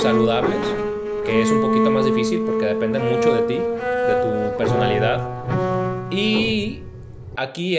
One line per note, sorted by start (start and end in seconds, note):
0.00 0.42 A3
0.45 1.29 G#3
1.29 2.97 A3
2.97 3.79 A#3
3.79 4.63 B3
4.66 5.50 B2
5.50 6.35 F#3